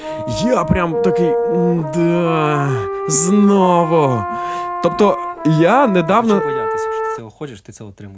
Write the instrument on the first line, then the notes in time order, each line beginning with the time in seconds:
trombone
0.00 D#4
0.88 A#3
1.81 D#4
2.23 F4
2.66 G4
3.58 F4
5.36 E4
6.28 A4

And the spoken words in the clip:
я прям такий, «М-да, знову.Тобто, я недавно. Боятися, якщо ти цього хочеш, ти це отримуєш.